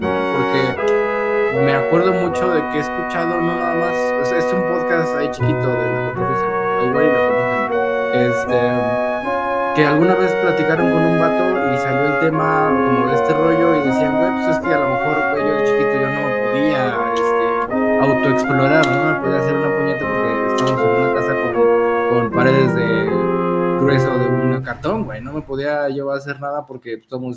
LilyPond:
<<
  \new Staff \with { instrumentName = "trumpet" } { \time 4/4 \tempo 4 = 78 fis''4 e''2 dis''4~ | dis''2. b'4 | cis''4 dis''8 e''8 fis''4 gis''4~ | gis''4 fis''4 gis''4 f''4 |
cis''4 fis''2 f''4 | dis''2 cis''4 dis''4 | f''4 dis''2 f''8 dis''8 | cis''4 c''8 ais'8 gis'4 g'4 | }
  \new Staff \with { instrumentName = "horn" } { \time 4/4 ais'4 b'4 cis''4 b'4~ | b'2. fis'4 | ais'4 b'4 cis''4 dis''4 | cis''2 dis''4 cis''4 |
gis'4 cis''4 dis''4 cis''4~ | cis''4 c''4 ais'4 gis'8 fis'8 | f'4 ais'4 gis'8 fis'8 f'4~ | f'4 g'4. f'4 e'8 | }
  \new Staff \with { instrumentName = "trombone" } { \time 4/4 cis'4 gis'4 fis'2~ | fis'2. dis'4 | fis'1 | f'4 ais'4 gis'2 |
f'2 dis'4 f'8 fis'8 | gis'2 f'4 dis'4 | cis'2 c'2 | ais4 g4 c'2 | }
  \new Staff \with { instrumentName = "tuba" } { \time 4/4 fis4 gis4 ais4 b4~ | b2. b,4 | fis4 b4 ais4 b4 | cis'4 fis4 c'4 cis'4~ |
cis'8 c'8 ais4 c'4 cis'4 | gis2 ais4 c'4 | cis'4 fis4 gis4 a4 | ais4 e4 f4 c4 | }
>>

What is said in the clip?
¿no? Porque me acuerdo mucho de que he escuchado, no nada más, es, un podcast ahí chiquito de la Cotorrisa, igual y lo conocen, este que alguna vez platicaron con un vato y salió el tema como de este rollo y decían, güey, pues es que a lo mejor, güey, yo de chiquito yo no me podía, este, autoexplorar, ¿no? no me podía hacer una puñeta porque estamos en una casa con, con paredes de grueso de un cartón, güey, no me podía yo hacer nada porque todo el mundo